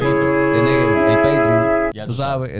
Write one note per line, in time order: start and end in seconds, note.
0.00 0.96 C#3
0.00 1.92 E4
0.00 1.92 G#4
0.00 0.94 C#5
0.94 1.92 C#4
0.94 1.91 E5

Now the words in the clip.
Pinto. Tiene el Patreon. Ya tú tú sabes, sabes.